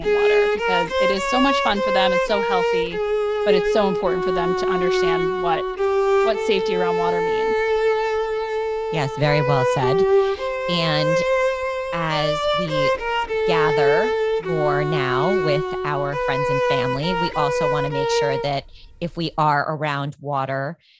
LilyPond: \new Staff \with { instrumentName = "violin" } { \time 4/4 \tempo 4 = 104 gis'4 ais'8 c''8 cis''4 c''4 | ais'4 gis'2 fis'4~ | fis'2 g'4 a'4~ | a'1 |
b'4 g'4 c''2~ | c''4 d''4 c''8 ais'8 a'4~ | a'4 fis'2. | b'4. ais'8 b'4 ais'4 | }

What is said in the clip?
in water because it is so much fun for them. It's so healthy but it's so important for them to understand what what safety around water means. Yes very well said. And as we gather more now with our friends and family, we also want to make sure that if we are around water,